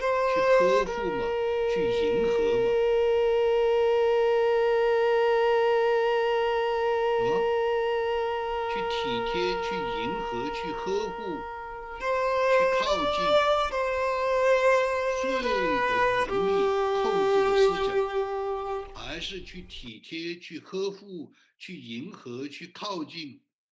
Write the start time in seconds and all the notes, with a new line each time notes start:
0.00 C5
0.86 A#4
12.00 C5
12.86 D5
13.71 C5
15.42 B4
16.28 G4